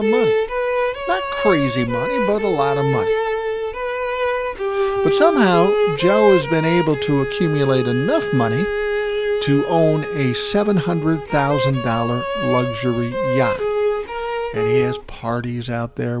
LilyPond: \new Staff \with { instrumentName = "violin" } { \time 4/4 \tempo 4 = 128 a'4 b'4 cis''2 | b'4 a'2. | b'4.~ b'16 g'2 gis'16~ | gis'8. c''4 ais'4 gis'4~ gis'16~ |
gis'1~ | gis'1 | ais'8 c''8 cis''2. | c''4 gis'4 ais'4 gis'4 | }